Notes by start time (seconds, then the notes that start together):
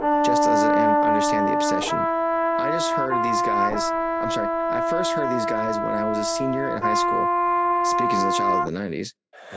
0.00 D4
1.87 E4
3.09 F4
3.73 E4
6.82 F4